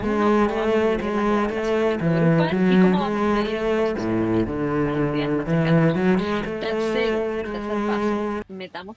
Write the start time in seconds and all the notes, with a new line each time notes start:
0.02 G#3
0.49 A3
1.01 G#3
1.49 A3
2.00 E3
2.50 F#3
2.97 G#3
3.46 A3
3.98 A2
4.47 D3
5.45 E3
5.95 F#3
6.18 G#3
6.45 A3
7.44 G#3